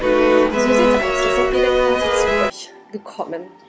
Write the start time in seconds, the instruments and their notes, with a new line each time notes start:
0.00 cello A3, viola D#4, violin F#4 B4
0.50 cello G#3, viola B3, violin B4 E5
0.99 cello A#3, viola F#4, violin C#5
1.52 cello B3, violin B4 D#5
2.00 cello A#3, viola G#4
2.26 cello G#3, violin E5